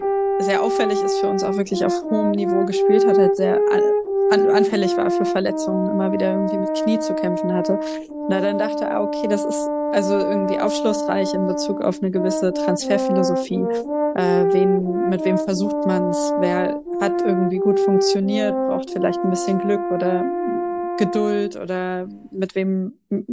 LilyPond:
\new Staff \with { instrumentName = "horn" } { \time 4/4 \tempo 4 = 89 g'2~ g'8 f'8 dis'8 f'8 | g'4 gis'4 g'4 f'4 | dis'1 | d'1~ |
d'2 dis'8 d'8 c'4 | ais8 d'8 g'4 f'8 dis'8 d'4~ | d'4 f'4 g'4 c'4 | f'1 | }